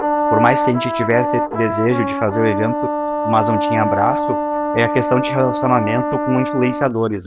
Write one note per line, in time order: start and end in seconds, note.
0.00 0.73 D4
0.73 1.10 E4
1.10 1.49 D4
1.54 1.88 E4
1.88 2.27 C#4
2.29 6.91 D4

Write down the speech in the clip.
por mais que a gente tivesse esse desejo de fazer o evento, mas não tinha abraço, é a questão de relacionamento com influenciadores.